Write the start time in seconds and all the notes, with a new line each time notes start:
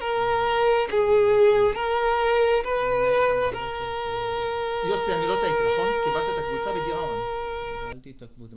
0.00 A#4
0.91 G#4
1.75 A#4
2.64 B4
3.53 A#4